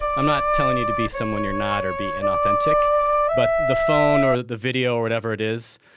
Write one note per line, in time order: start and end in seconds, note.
0.00 1.09 D5
1.13 2.21 C#5
2.21 3.28 D5
3.28 4.35 E5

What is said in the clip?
I'm not telling you to be someone you're not or be inauthentic, but the phone or the video or whatever it is